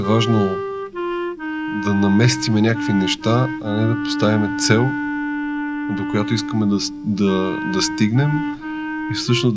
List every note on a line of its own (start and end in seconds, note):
0.01 0.91 G4
0.92 1.36 F4
1.36 2.70 D#4
2.70 3.15 D4
3.17 3.61 D#4
3.61 7.22 D4
7.23 8.11 D#4
8.11 8.57 D4
8.57 9.24 D#4
9.24 9.45 F4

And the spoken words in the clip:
важно да наместиме някакви неща, а не да поставяме цел, до която искаме да, да, да стигнем и всъщност